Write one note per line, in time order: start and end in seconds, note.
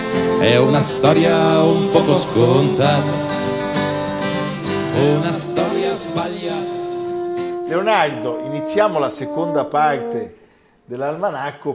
0.00 0.85 A4
0.85 2.28 G4
2.28 2.84 F#4
2.84 4.56 D4
4.56 5.42 E4
5.43 5.68 F4
5.68 5.96 G4
6.00 6.29 E4
6.30 8.02 F4
8.02 9.15 D#4
9.15 9.72 D4
9.74 10.31 A#3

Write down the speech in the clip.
È una storia un poco scontata, una storia sbagliata. Leonardo, iniziamo la seconda parte dell'almanacco